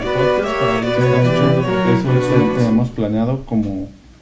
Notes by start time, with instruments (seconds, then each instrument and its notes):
0.00 cello B3, viola F#4, violin B4 D5
0.41 cello A#3, viola G4, violin C#5 E5
0.81 cello B3, viola F#4, violin B4 D5
1.03 violin C#5
1.22 cello E3, viola G4, violin D5
1.60 viola F#4, violin A#4 C#5
1.67 cello F#3
1.84 viola E4
2.04 cello B2, viola D4, violin F#4 B4